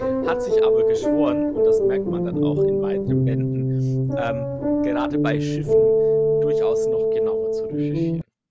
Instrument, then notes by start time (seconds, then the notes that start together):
tuba
0.00 C4
0.24 B3
0.49 A3
1.02 D4
1.55 A3
1.79 G3
2.06 F3
2.32 D3
2.55 G3
3.06 C3
4.09 C#4
4.61 D4
5.10 D3
5.67 A3
7.70 D3
7.93 E3